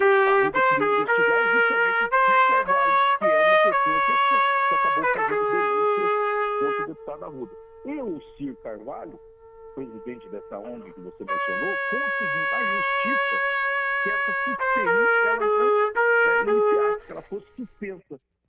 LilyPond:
\new Staff \with { instrumentName = "trumpet" } { \time 4/4 \tempo 4 = 113 g'4 c''8 gis'8 ais'2 | c''4 cis''4 dis''4 cis''4~ | cis''4. b'16 a'16 gis'2~ | gis'4 a'2.~ |
a'1~ | a'4~ a'16 cis''2~ cis''8.~ | cis''2.~ cis''8 c''8 | ais'4 gis'4 ais'4 gis'4 | }